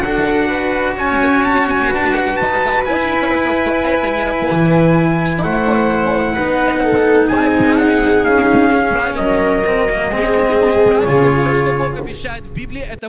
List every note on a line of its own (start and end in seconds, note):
0.00 0.96 D4
0.00 2.86 F#4
0.00 0.47 A4
0.00 0.94 F#5
0.47 0.94 B4
0.96 1.90 C#4
0.96 1.87 C#5
0.96 1.44 G#5
1.44 1.67 A5
1.69 1.92 G#5
1.87 2.38 D4
1.87 5.39 B4
1.94 2.13 A5
2.13 2.36 F#5
2.36 2.85 D#4
2.36 2.83 A5
2.85 4.49 E4
2.85 6.36 E4
2.85 5.42 G#5
4.50 5.43 E3
5.43 6.37 A3
5.43 6.32 C5
5.43 7.27 F#5
6.32 7.31 B3
6.32 8.70 D#4
6.32 6.79 B4
6.83 7.27 A4
7.27 8.24 C4
7.27 9.15 G#4
7.27 7.74 G#5
7.77 8.23 F#5
8.24 9.17 C#4
8.24 9.16 F5
8.70 9.63 C#4
9.16 10.10 F#3
9.16 10.10 A#4
9.16 11.02 D#5
9.65 9.89 C4
9.89 10.11 A#3
10.10 11.03 G#3
10.10 11.05 C4
10.10 11.97 G#4
11.02 11.99 C#3
11.02 11.99 F4
11.02 11.96 C#5